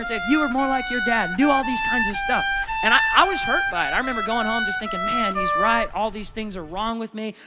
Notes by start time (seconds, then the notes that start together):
0.00 F5
0.57 F#5
1.39 G5
1.62 A5
2.13 G5
2.67 A5
3.22 G5
3.74 F#5
4.02 E5
4.29 F#5
4.84 E5
5.34 D5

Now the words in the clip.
and say, "If you were more like your dad," and do all these kinds of stuff. And I, I was hurt by it. I remember going home just thinking, "Man, he's right. All these things are wrong with me.